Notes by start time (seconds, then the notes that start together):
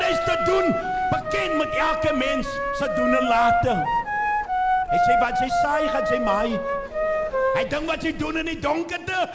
0.00 E5
0.81 F#5
1.22 D#5
2.42 C#5
2.83 D#5
3.23 F5
3.64 F#5
3.84 A#5
4.04 G#5
4.46 F#5
4.86 F5
5.27 F#5
5.48 F5
5.69 D#5
6.49 C#5
6.90 D#5
7.31 C5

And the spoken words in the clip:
hy's te doen bekend met elke mens se doen en late. Hy sê wat jy saai, gaan jy maai. Hy dink wat jy doen in die donkerte,